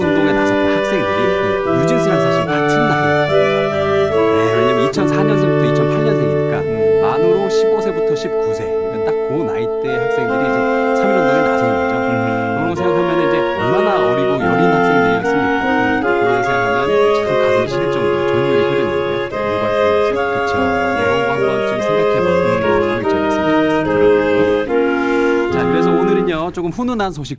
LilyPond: <<
  \new Staff \with { instrumentName = "clarinet" } { \time 4/4 \tempo 4 = 73 d''2 e''4 fis''4 | e''2 d''2 | e''1 | f''2.~ f''8 cis''8~ |
cis''8 dis''4 f''4 fis''4 f''8~ | f''8 dis''4 cis''2 dis''8~ | dis''8 f''4. dis''4 cis''4 | dis''4 c''4 ais'4 gis'4 | }
  \new Staff \with { instrumentName = "violin" } { \time 4/4 b'2~ b'8 cis''8 d''4~ | d''4 cis''4 a'2~ | a'1 | ais'8 c''2. ais'8~ |
ais'4. a'4 ais'4 gis'8 | cis''4 c''8 gis'2 c''8~ | c''8 cis''2 c''4 ais'16 gis'16 | ais'4 gis'4 f'2 | }
  \new Staff \with { instrumentName = "clarinet" } { \time 4/4 d'4 g'2 a'4 | b'8 g'8 e'8 fis'16 g'16 fis'2 | cis'1~ | cis'8 c'2. f'8~ |
f'8 fis'4 c'4 cis'8 dis'8 f'16 fis'16 | gis'4 fis'8 f'2 gis'8~ | gis'4. ais'4 gis'4 f'8 | dis'2 cis'4 c'4 | }
  \new Staff \with { instrumentName = "tuba" } { \time 4/4 g4. fis8 e4 d4 | g4 a4 d2 | a1~ | a2.~ a8 ais8~ |
ais8 fis4 f4 ais8 c'8 cis'8~ | cis'8 gis4 cis2 gis8~ | gis8 cis'8 c'8 ais8 g8 gis8 f8 gis8 | g8 dis8 gis4 ais4 f4 | }
>>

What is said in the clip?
운동에 나섰던 학생들이 음. 뉴진스랑 사실은 같은 나이였거든요. 아. 네, 왜냐면 2004년생부터 2008년생이니까 음. 만으로 15세부터 19세. 그러니까 음. 딱그 나이대 학생들이 이제 3일 운동에 나선 거죠. 음흠. 그런 거 생각하면 이제 얼마나 어리고 여린 학생들이었습니까? 음. 아, 그런 거 생각하면 참 가슴이 시릴 정도로 전율이 흐르는데요. 유관순 열사 생각 그렇죠. 예. 그런 거 한번 좀 생각해 보는 아, 3일절이었으면 좋겠습니다. 그러게요. 예. 자, 그래서 오늘은요, 조금 훈훈한 소식